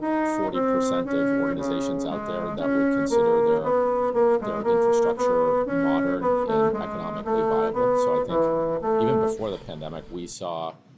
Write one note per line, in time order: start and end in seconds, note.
0.00 0.52 D#4
0.53 1.04 C4
1.04 1.56 C#4
1.57 2.08 C#3
2.09 2.58 G#3
2.58 3.09 C#4
3.09 3.61 A#3
3.63 4.13 B3
4.13 4.38 A#3
4.40 4.63 G#3
4.63 5.14 A#3
5.16 5.65 B3
5.65 6.17 C#4
6.20 6.46 B3
6.46 6.71 A3
6.71 7.23 G#3
7.24 7.73 A3
7.73 8.24 B3
8.28 8.80 E3
8.81 9.33 A3